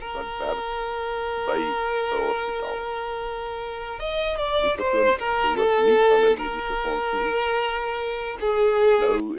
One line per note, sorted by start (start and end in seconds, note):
0.00 3.99 A#4
3.99 4.37 D#5
4.37 4.77 D5
4.78 5.18 C5
5.19 5.56 A#4
5.56 6.36 A4
6.37 8.37 A#4
8.40 9.20 G#4